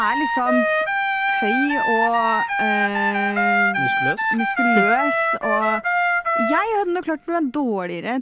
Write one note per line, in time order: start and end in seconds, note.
0.00 0.41 A#5
0.45 0.86 D#5
0.86 1.68 G5
1.68 2.10 A5
2.12 2.48 A#5
2.48 2.89 G5
2.94 3.13 A5
3.13 3.34 G5
3.34 3.73 F5
3.73 4.15 G5
4.17 4.37 A5
4.38 4.56 G5
4.56 4.97 F5
4.97 5.38 E5
5.41 5.61 D5
5.61 5.81 E5
5.83 6.24 F5
6.24 6.66 E5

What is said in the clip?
er liksom høy og eh, Muskuløs. muskuløs og Jeg hadde nok klart å være dårligere,